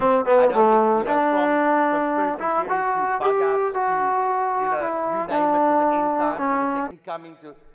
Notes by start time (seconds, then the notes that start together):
0.00 C4
0.25 B3
0.52 A3
1.05 D4
2.39 E4
2.68 F#4
3.21 G4
3.74 F#4
4.79 E4
5.29 D4
6.37 C#4